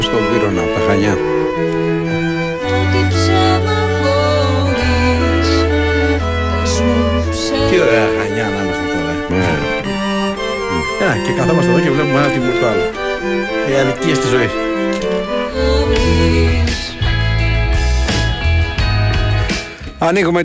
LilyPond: <<
  \new Staff \with { instrumentName = "violin" } { \time 4/4 \tempo 4 = 116 e''4 cis''4 b'2 | g''4 fis''4 e''4 fis''4~ | fis''4 g''4 e''4 fis''4 | e''4 d''4 cis''2 |
fis''2 g''4 ais''4 | c'''4. ais''8 a''4 g''4 | f''4 g''4. f''8 e''4~ | e''4 d''4 c''8 b'4. | }
  \new Staff \with { instrumentName = "violin" } { \time 4/4 b'4 a'2 gis'4 | b'2 a'2~ | a'4 b'4. a'4. | b'2 a'2~ |
a'2 ais'8 c''8 d''4 | c''8 ais'8 c''2.~ | c''4 d''8 b'8 c''8 d''8 g'4 | c''4. b'8 a'4. gis'8 | }
  \new Staff \with { instrumentName = "viola" } { \time 4/4 e'2 fis'4 e'4~ | e'4 d'4 e'4 d'4~ | d'2 e'4 d'8 cis'8 | b2 e'2 |
d'2. g'4~ | g'4. f'2 e'8 | f'8 a'8 g'8 f'8 e'8 d'8 c'8 d'8 | e'4 a8 b8 c'8 d'8 e'4 | }
  \new Staff \with { instrumentName = "cello" } { \time 4/4 gis4 a4 dis4 e4~ | e4 b4 cis'4 d'4 | c'4 b4 cis'4 d'4 | gis2 a2 |
d'2 ais8 a8 g4 | a8 ais8 a8 g8 f4 c'4 | a4 b8 g8 a8 b8 c'8 b8 | a8 g8 fis8 gis8 a4 e4 | }
>>